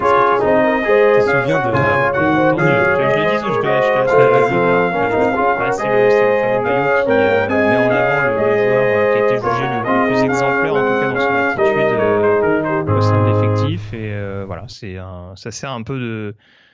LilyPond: <<
  \new Staff \with { instrumentName = "trumpet" } { \time 4/4 \tempo 4 = 140 cis''4 dis''2 f''8 fis''8 | gis''4 fis''4 f''4 dis''4 | cis''8 dis''4 f''2~ f''8~ | f''4. dis''2 f''8~ |
f''8 g''4 gis''4 f''4 dis''8~ | dis''2 cis''4 dis''4 | f''4 fis''4 f''4 dis''4 | cis''8 c''8 ais'8 c''8 gis'2 | }
  \new Staff \with { instrumentName = "horn" } { \time 4/4 gis'4. ais'8 c''4 cis''4~ | cis''4. c''8 cis''4. c''8 | ais'8 c''2 a'4 ais'8~ | ais'8 gis'8 ais'8 c''2 cis''8~ |
cis''4. dis''4. cis''4 | c''2 ais'4 gis'4~ | gis'2. ais'4~ | ais'8 gis'4 g'8 dis'2 | }
  \new Staff \with { instrumentName = "trombone" } { \time 4/4 f'4 dis'4 gis'4. fis'8 | f'4 fis'4 gis'2~ | gis'8 fis'4 f'4 c'4 cis'8 | dis'8 f'8 fis'8 gis'2~ gis'8~ |
gis'8 ais'4 gis'2~ gis'8~ | gis'2 f'8 fis'8 f'8 dis'8 | cis'4 c'4 cis'4 dis'4~ | dis'2 c'2 | }
  \new Staff \with { instrumentName = "tuba" } { \time 4/4 cis'4 c'4 gis4 cis'4 | cis4 dis4 f8 fis8 gis4~ | gis4. a4 f4 ais8 | c'8 cis'4 gis2 cis'8~ |
cis'8 c'8 ais8 c'4 cis'4 gis8~ | gis2 ais4 c'4 | cis'4 gis4 cis'4 g4 | gis4 dis4 gis,2 | }
>>